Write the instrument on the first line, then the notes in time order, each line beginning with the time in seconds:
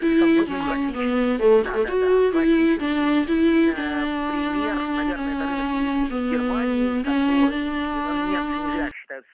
viola
0.02 E4
0.46 C#4
0.94 B3
1.39 A3
1.65 F#4
1.73 A3
1.87 F#4
2.32 E4
2.79 D4
3.27 E4
3.76 D4
5.15 C#4
6.10 B3
7.04 C#4
7.50 D4